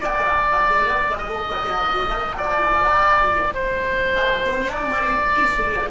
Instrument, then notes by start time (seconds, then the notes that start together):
oboe
0.00 D5
1.17 D#5
2.37 D5
3.54 C5
4.71 D5